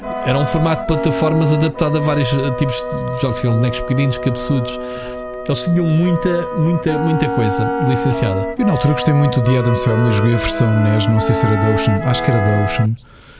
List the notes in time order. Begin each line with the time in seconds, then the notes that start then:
0.00 G#3 B3 B4 E5
0.84 A#3 C#4 F#4
1.73 B3 D#5
3.42 B2
6.02 B3
6.84 A#3 C#4 F#5
8.12 E5
8.55 B3 D#5
9.42 F#4 B4
9.85 A3
10.29 G#3 E4 E5
10.71 D4
11.14 A3 C#4 A4
11.99 E3 B3 G#4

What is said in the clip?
era um formato de plataformas adaptado a vários eh, tipos de jogos que eram bonecos pequeninos, cabeçudos. Eles tinham muita, muita, muita coisa licenciada. Eu na altura gostei muito de Adam's Family, joguei a versão NES, não sei se era da Ocean, acho que era da Ocean.